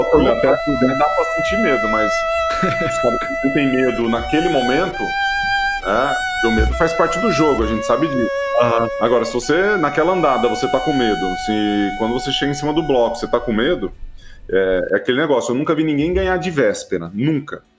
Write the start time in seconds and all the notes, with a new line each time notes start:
0.00 E5
4.04 F#5
4.93 G5
5.81 F#5
6.71 E5
7.62 C#5
9.40 F#5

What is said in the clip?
Até, até dá para sentir medo, mas os caras que sentem medo naquele momento, é, o medo faz parte do jogo, a gente sabe disso. Uhum. Agora, se você, naquela andada, você tá com medo, se quando você chega em cima do bloco, você tá com medo, é, é aquele negócio, eu nunca vi ninguém ganhar de véspera, nunca.